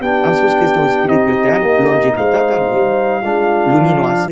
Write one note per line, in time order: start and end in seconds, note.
0.00 1.07 B3
0.00 1.08 D4
0.00 2.14 G4
0.00 1.08 G5
1.07 1.61 C4
1.07 3.22 D#4
1.07 2.15 D#5
1.62 2.15 A#3
2.16 2.70 G#3
2.16 3.20 C5
2.16 4.28 F5
2.72 3.23 G3
3.20 3.76 G#3
3.20 4.28 D4
3.20 4.27 F4
3.77 4.28 F3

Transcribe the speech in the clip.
am spus că este un spirit gheotean, longevitatea lui luminoasă